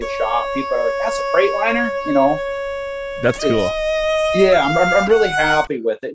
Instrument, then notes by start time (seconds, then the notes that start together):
violin
0.01 C#5
3.38 D#5
4.52 F5
5.10 F#5